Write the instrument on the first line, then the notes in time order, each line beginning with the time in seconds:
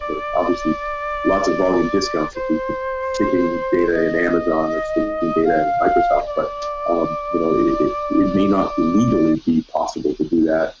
flute
0.00 D5
2.34 C5
3.91 D#5
5.44 F5
6.25 D5